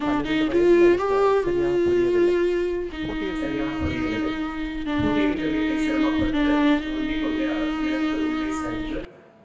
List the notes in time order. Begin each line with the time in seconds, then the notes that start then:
0.00 D4
0.24 D#4
0.52 F4
0.98 G4
1.43 F4
2.92 D#4
4.86 D4
5.38 D#4
6.33 D4
6.80 D#4